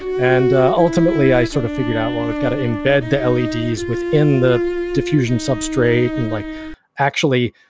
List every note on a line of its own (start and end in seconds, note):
0.00 0.75 F#4
0.75 1.50 E4
1.52 3.00 D4
3.00 3.75 D#4
3.76 5.26 F4
5.26 6.74 D#4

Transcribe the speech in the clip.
And uh, ultimately, I sort of figured out, well, we've got to embed the LEDs within the diffusion substrate and like actually